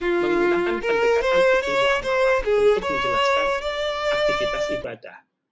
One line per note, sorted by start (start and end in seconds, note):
0.01 0.81 F4
0.81 1.21 A#4
1.21 1.61 C5
1.61 2.01 C#5
2.02 2.43 C5
2.45 2.82 G#4
2.82 3.61 C#5
3.61 4.81 D5